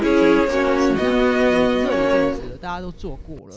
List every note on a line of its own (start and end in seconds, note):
0.00 0.47 C#4
0.00 0.47 E4
0.00 0.50 G#4
0.00 0.95 C#5
0.47 0.94 A#3
0.47 0.97 C#4
0.47 2.39 F#4
0.95 1.91 B3
0.95 1.89 B3
0.95 1.89 D#5
1.89 2.38 A#3
1.89 2.36 C#4
1.89 2.36 C#5